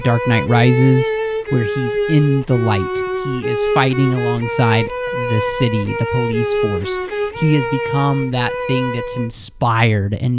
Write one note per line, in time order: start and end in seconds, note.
0.00 0.47 B4
0.47 1.45 A4
1.45 2.43 G#4
2.49 3.41 F#4
3.41 3.90 G#4
3.91 4.15 F#4
4.15 4.39 G#4
4.40 4.87 A#4
4.87 5.85 B4
5.86 6.33 A#4
6.33 6.81 G#4
6.83 7.08 F#4
7.09 7.33 G#4
7.33 8.30 A#4
8.33 9.30 B4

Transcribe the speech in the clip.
dark knight rises where he's in the light. He is fighting alongside the city the police force. He has become that thing that's inspired and